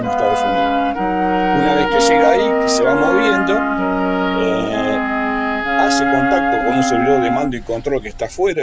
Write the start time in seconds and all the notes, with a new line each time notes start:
0.00 G#3 B3 B4 F5
0.48 C#4
0.93 F#3 D#4 A#4 F#5
1.88 A#3 C#4 F5
2.37 C4 D#5
2.81 C#4 F4 C#5
3.31 G#3 D#5
3.76 F#3 A#4
4.69 G#3 C4 G#4
5.63 C#3 C#4 F5
6.59 C4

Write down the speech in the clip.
en Estados Unidos. Una vez que llega ahí, que se va moviendo, eh, hace contacto con un servidor de mando y control que está fuera